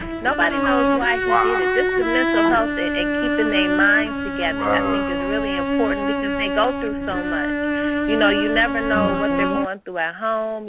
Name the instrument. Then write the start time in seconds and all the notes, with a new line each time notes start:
cello
0.00 E4
0.28 D4
0.50 C#4
1.01 F#4
2.01 E4
2.56 D4
4.06 C#4
7.12 D4
8.63 C#4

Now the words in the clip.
Nobody knows why he did it. Just the mental health and, and keeping their mind together, I think, is really important because they go through so much. You know, you never know what they're Mhm. going through at home.